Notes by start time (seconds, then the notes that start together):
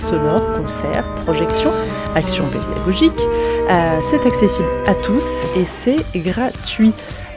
0.01 A3
0.62 G#3
1.26 A3
1.87 G#3
2.21 F#3
2.51 G#3
3.15 A#3
3.74 B3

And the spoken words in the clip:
sonores, concerts, projections, actions pédagogiques. Euh, c'est accessible à tous et c'est gratuit.